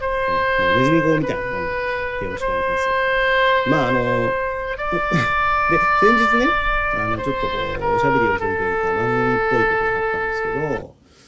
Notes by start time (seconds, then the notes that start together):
0.00 C5
1.22 B4
2.40 C5
4.77 D5
7.17 C5
7.80 A#4
8.39 A4